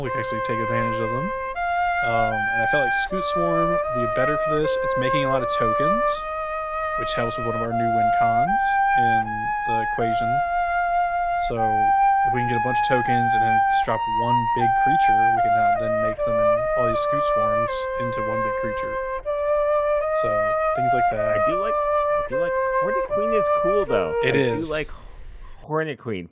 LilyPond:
\new Staff \with { instrumentName = "flute" } { \time 4/4 \tempo 4 = 78 c''2 f''4 g''4 | d''4 dis''4 c''4 d''4 | dis''2 f''4 g''4 | gis''4 f''2 g''4 |
gis''4 g''4 ais''4 g''4 | f''8 dis''8 d''8 dis''8 d''4 c''4~ | c''4 d''4 dis''4 f''8 dis''8 | d''4 c''4 d''4 ais'4 | }